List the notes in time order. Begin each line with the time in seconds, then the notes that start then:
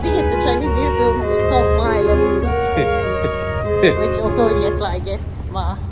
0.00 G#3 D#4 B4 G#5
0.30 F4
0.60 F#3 F#4 A#4 A#5
1.20 G#3 C5 D#5
1.50 G#4
1.82 C#4 F4 G#4 C#5
2.11 C4
2.42 A#3 A#4 C#5 F#5
2.73 G#3 F5
3.01 F#3 D#5
3.63 G#3 G#4 C5
3.93 F#4
4.20 C#3 F4 G#4 C#5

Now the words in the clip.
think it's a Chinese New Year film. It's called Ma I Love You. Which also, yes, lah, I guess, Ma,